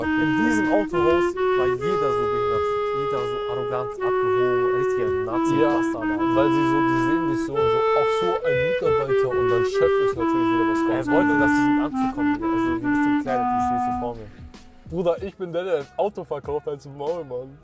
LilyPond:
\new Staff \with { instrumentName = "clarinet" } { \time 4/4 \tempo 4 = 136 dis'2 f'4 fis'4 | gis'1~ | gis'4 fis'2. | e'4. dis'8 e'2~ |
e'4 a'2 b'4 | a'8 g'8 fis'4 g'4 e'4~ | e'4 d'2 c'8 d'8 | e'4 d'4 b2 | }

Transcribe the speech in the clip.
in diesem Autohaus war jeder so behindert. Jeder so arrogant, abgehoben. Richtiger Ja, Nazi-Bastard, Alter. Weil sie so, die sehen dich so und so, auch so ein Mitarbeiter und dein Chef ist natürlich wieder was ganz Er wollte, anderes. dass ich mit Anzug komme, Digga. Also, wie bist du gekleidet? Wie stehst du vor mir? Bruder, ich bin der, der ein Auto verkauft als Maul, Mann.